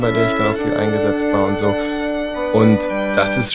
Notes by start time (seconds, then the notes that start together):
0.00 C#4 E4 A4 E5
0.54 D4 F#5
2.33 B3 B4
2.89 G3 G5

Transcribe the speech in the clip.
bei der ich dann auch viel eingesetzt war und so. Und das ist